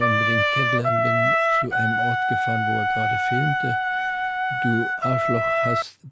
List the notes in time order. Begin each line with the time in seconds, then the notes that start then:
0.00 D5
0.83 E5
1.70 F#5
5.01 E5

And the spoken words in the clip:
unbedingt kennenlernen, bin zu einem Ort gefahren, wo er gerade filmte. Du Arschloch hast